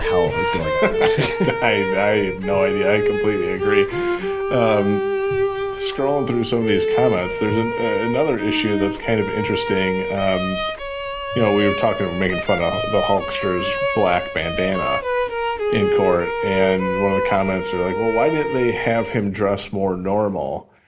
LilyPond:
\new Staff \with { instrumentName = "violin" } { \time 4/4 \tempo 4 = 100 a'8 ais'8 c''8 a'8 ais'2 | gis'2 g'8 f'8 g'4~ | g'2. a'4 | ais'2 dis'4 ais'4~ |
ais'4 dis''4 cis''2~ | cis''8 dis''16 f''16 dis''4 cis''2 | dis''8 cis''8 b'8 ais'8 gis'4 ais'4 | b'4 ais'2. | }